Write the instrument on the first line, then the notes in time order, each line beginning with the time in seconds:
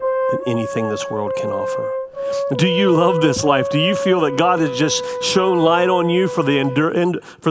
horn
0.00 C5
0.40 C#5
1.24 C5
2.13 C#5
2.53 B4
3.36 C#5
4.18 B4